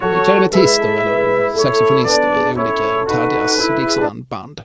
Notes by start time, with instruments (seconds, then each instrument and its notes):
0.00 tuba F#3, trombone F#4, horn A4, trumpet C#5
0.51 tuba G#3, trombone E4, horn B4, trumpet E5
0.79 horn A4
1.05 horn B4
1.52 tuba A3, horn A4, trumpet C#5
2.03 tuba B3, trombone D4, trumpet D5
2.31 horn G#4
2.56 tuba C#4, trombone E4, horn A4, trumpet C#5
3.06 tuba D#4, trombone F#4, trumpet B4
3.59 trombone E4, tuba E4
3.84 horn G#4
4.00 trombone D4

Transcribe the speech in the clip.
klarinettister eller saxofonister i olika tradjazz, Dixielandband.